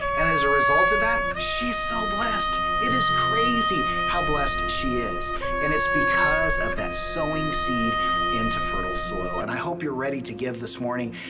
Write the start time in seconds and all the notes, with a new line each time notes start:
0.00 C#5
1.35 D#5
5.41 C#5
6.76 D#5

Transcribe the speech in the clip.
And as a result of that, she's so blessed. It is crazy how blessed she is. And it's because of that sowing seed into fertile soil. And I hope you're ready to give this morning.